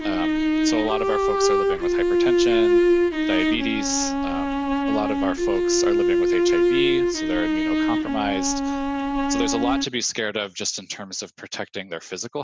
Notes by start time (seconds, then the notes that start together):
0.00 D#4
0.88 G4
1.80 F4
3.11 D#4
3.57 C#4
5.37 F4
7.14 D#4
8.05 C#4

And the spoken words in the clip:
Um, so, a lot of our folks are living with hypertension, diabetes. Um, a lot of our folks are living with HIV, so they're immunocompromised. So, there's a lot to be scared of just in terms of protecting their physical